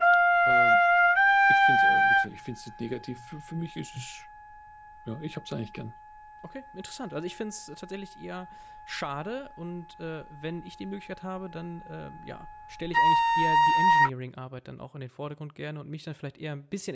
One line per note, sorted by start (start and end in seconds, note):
0.00 1.15 F5
1.15 2.27 G5
2.27 12.93 G#5
12.93 14.08 A#5